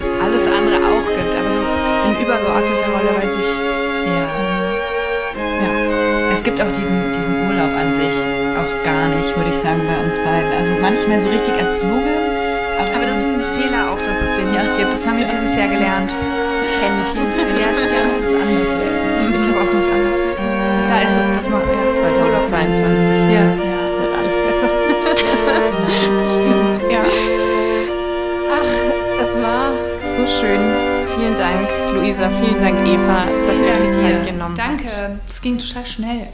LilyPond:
<<
  \new Staff \with { instrumentName = "violin" } { \time 4/4 \tempo 4 = 56 cis''4 dis''2 f''4 | g''4 gis''8 fis''8 f''2~ | f''4 gis''4. fis''8 f''4~ | f''8 fis''8 gis''8 fis''8 f''4 fis''4 |
gis''4 f''2 g''4 | c''4 f''4 d''2 | dis''4 c''4 d''2 | f''4 dis''4 d''4 c''4 | }
  \new Staff \with { instrumentName = "violin" } { \time 4/4 gis'4. ais'8 c''4 cis''4~ | cis''4 c''4 gis'2~ | gis'1~ | gis'2. ais'4 |
gis'2 cis''2 | c''8 ais'8 a'4 ais'2~ | ais'4 c''4 ais'2 | g'2~ g'8 f'8 e'4 | }
  \new Staff \with { instrumentName = "viola" } { \time 4/4 f'4 dis'4 gis'2 | ais'4 dis'4 cis'2~ | cis'4 dis'2 cis'4~ | cis'4 dis'4 cis'2 |
dis'4 cis'8 dis'8 f'4 ais4 | c'4 f'2. | g'4 f'2. | d'4 c'4 b4 c'8 e'8 | }
  \new Staff \with { instrumentName = "cello" } { \time 4/4 cis'4 c'4 gis4 cis'4 | ais4 gis4 cis2 | cis'4 c'2 cis'4~ | cis'4 c'4 cis'4 ais4 |
c'4 cis'4 ais4 g4 | a4 f4 ais4. a8 | g4 a4 ais2 | b4 c'4 g4 a8 g8 | }
>>